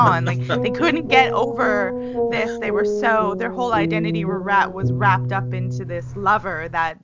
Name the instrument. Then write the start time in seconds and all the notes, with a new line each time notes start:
tuba
0.00 B2
0.50 B3
1.09 A#3
1.61 B3
2.14 A#3
2.66 G#3
3.19 F#3
3.73 E3
4.25 F#3
4.81 B2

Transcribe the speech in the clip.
on like they couldn't get over this they were so their whole identity were wrap, was wrapped up into this lover that